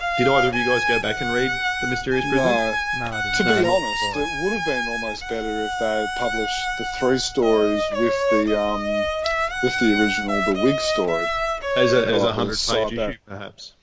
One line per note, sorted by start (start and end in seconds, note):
0.00 0.52 F5
0.52 1.03 G#5
1.03 2.07 F#5
2.10 3.11 G#5
3.11 3.63 F#5
3.63 4.13 A#5
4.13 5.17 G#5
5.21 7.42 F#5
7.42 7.93 D#5
7.93 8.45 C#5
8.46 9.24 D#5
9.24 9.50 E5
9.50 10.28 F#5
10.28 10.54 E5
10.55 11.07 D#5
11.08 11.60 E5
11.61 12.14 C#5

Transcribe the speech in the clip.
Did either of you guys go back and read the Mysterious Prisoner? No, No, I didn't. to No, be not honest, quite. it would have been almost better if they had published the three stories with the um with the original the Wig story. As a as a hundred side page issue, perhaps.